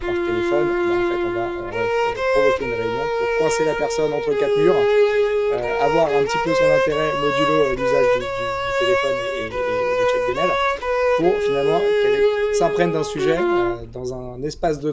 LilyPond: \new Staff \with { instrumentName = "violin" } { \time 4/4 \tempo 4 = 139 f'1 | ais'4 c''4 ais'2~ | ais'2 gis'2~ | gis'4 ais'4 gis'8 ais'8 c''4 |
cis''2 b'4 cis''4~ | cis''2 b'2 | cis''4 b'4 gis'2~ | gis'2~ gis'8 fis'8 f'4 | }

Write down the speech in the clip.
par téléphone, bah, en fait, on va euh, euh, provoquer une réunion pour coincer la personne entre quatre murs, euh, avoir un petit peu son intérêt modulo l'usage du, du- téléphone et, le check des mails, pour finalement qu'elle s'imprègne d'un sujet dans un espace de